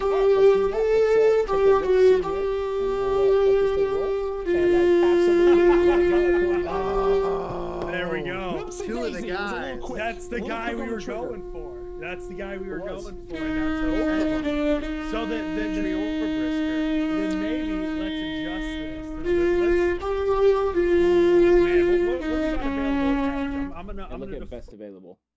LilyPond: \new Staff \with { instrumentName = "viola" } { \time 4/4 \tempo 4 = 81 g'4 a'4 g'8 fis'8 g'4~ | g'2 f'2~ | f'4 g'4 f'2~ | f'1~ |
f'2 dis'4. d'8 | dis'1~ | dis'2 f'4 g'4 | f'2 dis'8 cis'4. | }